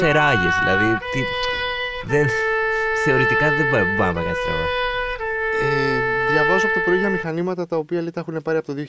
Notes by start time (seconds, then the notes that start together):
0.00 F#4
1.00 B4
2.08 A4
4.15 B4
5.19 A4